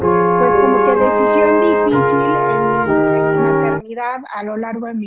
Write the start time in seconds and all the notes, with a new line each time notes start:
0.00 F3 F4 G#4 C#5
0.52 G3
0.95 G#3 D#4 C5
1.91 C#3 F4 A#4
2.84 D#3 D#4 G4
3.34 C#4